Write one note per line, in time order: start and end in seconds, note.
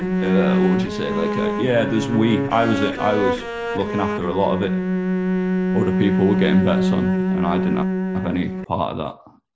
0.00 0.85 F#3
0.85 1.66 G#3
1.66 2.51 C#3
2.51 2.93 C#4
2.96 3.38 B3
3.38 3.81 A#3
3.81 4.20 G#3
4.20 8.64 F#3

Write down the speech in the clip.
uh, what would you say? Like, uh, yeah, there's we. I was I was looking after a lot of it other people were getting bets on, and I didn't have any part of that